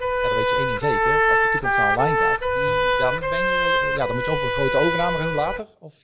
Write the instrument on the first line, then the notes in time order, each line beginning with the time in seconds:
oboe
0.00 B4
0.81 A4
1.63 G4
1.97 A4
2.41 B4
3.21 C5
3.99 B4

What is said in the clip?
ja, dan weet je één ding zeker, als de toekomst naar online gaat, die, dan, ben je, eh, ja, dan moet je of een grote overname gaan doen later, of